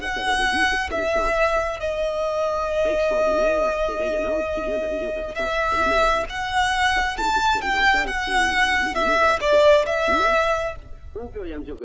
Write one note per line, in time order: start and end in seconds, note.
0.00 0.90 F#5
0.90 1.80 E5
1.80 5.35 D#5
5.35 6.24 E5
6.29 7.17 F#5
7.17 7.61 A5
7.61 8.06 G5
8.06 8.94 F#5
8.94 9.39 E5
9.40 9.85 D5
9.85 10.75 E5